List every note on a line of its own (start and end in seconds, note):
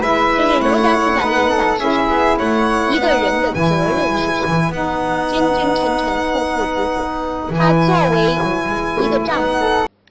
0.00 0.60 G#3
0.00 1.19 E4
0.00 0.59 B4
0.00 0.61 E5
0.60 1.19 A3
0.60 1.20 C#5
0.60 1.78 F#5
1.19 1.79 B3
1.19 1.78 D#4
1.19 1.49 B4
1.49 1.78 A4
1.78 2.08 C#4
1.78 2.96 E4
1.78 2.37 G#4
1.78 2.38 E5
2.09 2.38 B3
2.37 2.94 A3
2.37 2.94 C#5
2.37 3.54 F#5
2.94 3.53 B3
2.94 3.54 D#4
2.94 9.56 B4
3.54 3.83 E3
3.54 4.72 E4
3.54 4.71 G#5
3.83 4.11 F#3
4.11 4.41 G#3
4.46 4.69 E3
4.69 7.49 B3
4.69 7.52 D#4
4.69 7.52 F#5
7.50 8.38 E3
7.50 9.29 E4
7.50 9.31 G#5
8.42 8.68 F#3
8.68 8.97 G#3
9.00 9.26 A3
9.26 9.85 B3
9.26 9.87 D#4
9.26 9.87 F#5
9.60 9.87 A4